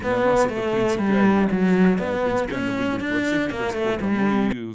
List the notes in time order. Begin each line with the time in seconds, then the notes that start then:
0.02 B3
0.49 A3
0.98 G3
1.51 F#3
1.98 B3
2.50 C#4
3.00 D4
3.50 A#3
3.73 A3
4.00 G3